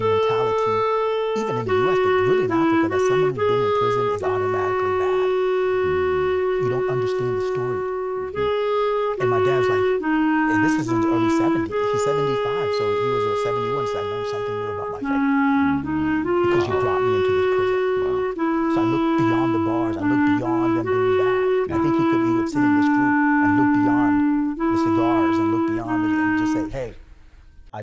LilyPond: \new Staff \with { instrumentName = "clarinet" } { \time 4/4 \tempo 4 = 72 a'2 fis'4 e'8 fis'8 | gis'4 fis'2.~ | fis'2 gis'4 fis'4 | dis'4 e'4 gis'2~ |
gis'2 cis'4 dis'8 f'8 | fis'2 e'2 | d'8 e'8 fis'4 e'4 d'4~ | d'4. e'4. dis'4 | }